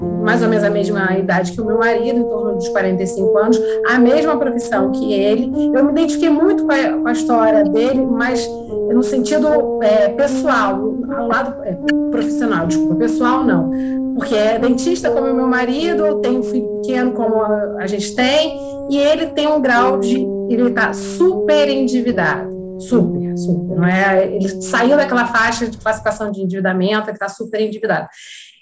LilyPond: \new Staff \with { instrumentName = "tuba" } { \time 4/4 \tempo 4 = 76 f2 ais2 | a4 ais4 c'4 d'4 | dis'4. d'8 c'8 ais8 gis4 | ais4 c'4 cis'4 d'4 |
dis'4 c'4 cis'8 c'8 ais4 | gis2. cis'4~ | cis'4 g2 gis4 | fis4 f4 fis2 | }